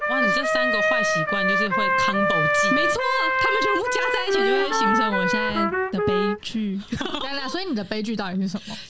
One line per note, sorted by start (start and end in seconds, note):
0.00 0.42 D5
0.42 1.26 D#5
1.26 1.68 D5
1.70 2.13 C5
2.13 2.98 D5
2.98 3.83 C5
3.84 4.27 B4
4.27 4.69 G4
4.70 5.11 A4
5.11 5.54 B4
5.55 5.71 E4
5.71 5.93 F#4
5.97 6.39 G#4